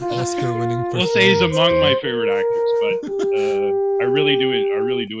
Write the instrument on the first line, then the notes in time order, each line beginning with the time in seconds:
horn
0.00 F4
1.01 A#4
1.50 C5
2.03 A#4
3.06 G4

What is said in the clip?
Oscar-winning. We'll say he's among bro. my favorite actors, but uh, I really do. I really do